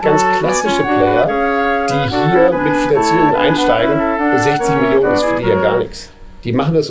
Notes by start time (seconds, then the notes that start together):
0.00 F#3 F#4 A4 A5
0.41 B3 D5 G#5
0.62 C#4 F4 C#5
0.82 D4 F#4 F#5
1.05 B4
1.24 C#4 G#4 C#5 F5
1.89 B4
2.07 D4 F#4 A4 F#5
2.29 C#4 E4
2.51 B3 D4 B4 G#5
2.92 A3 E4 C#5 A5
3.33 B3 D4 B4 G#5
3.56 F#5
3.77 C#4 E4 E5
3.97 A4
4.17 D4 F#5
4.57 A#3 C#4 C#5
4.79 E5
5.01 B3 D4 F#4 D5
5.20 E4 G#4
5.41 F#3 F#4 A#4 C#5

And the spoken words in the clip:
ganz klassische Player, die hier mit Finanzierungen einsteigen und 60 Millionen ist für die ja gar nichts. Die machen das,